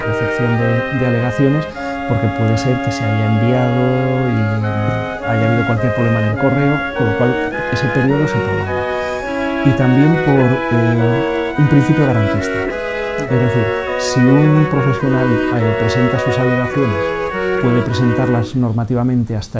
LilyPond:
<<
  \new Staff \with { instrumentName = "trumpet" } { \time 4/4 \tempo 4 = 104 dis''2. f''4~ | f''1 | fis''4 f''4 dis''4 f''4 | fis''4 gis''4 ais''4 gis''4~ |
gis''4 fis''4 gis''4 fis''4~ | fis''4 e''2. | dis''4 cis''4 b'4 e''4 | dis''4 cis''2 b'4 | }
  \new Staff \with { instrumentName = "clarinet" } { \time 4/4 ais'4 c''2 cis''4~ | cis''1 | dis''4 cis''4 c''4 cis''4~ | cis''4 b'4 ais'4 dis''4 |
cis''4. b'4. cis''4 | b'4. ais'8 b'4 cis''4~ | cis''8 b'4 ais'8 fis'4 cis''4~ | cis''8 b'4. ais'4 fis'4 | }
  \new Staff \with { instrumentName = "cello" } { \time 4/4 g'2 gis'2~ | gis'1~ | gis'1 | cis'8 dis'8 f'4 fis'2 |
e'4 fis'4 e'2 | dis'4 e'8 fis'8 gis'4 fis'4~ | fis'2 dis'4 fis'4~ | fis'4 gis'4 fis'8 e'8 dis'4 | }
  \new Staff \with { instrumentName = "bassoon" } { \time 4/4 dis'4 c'4 gis4 cis'4~ | cis'1 | c'4 cis'4 gis4 cis'4 | ais4 gis4 fis4 b4 |
cis'4 dis'4 e'4 ais4 | b4 cis'4 gis4 ais4 | b4 fis4 b4 ais4 | b4 e4 fis4 b,4 | }
>>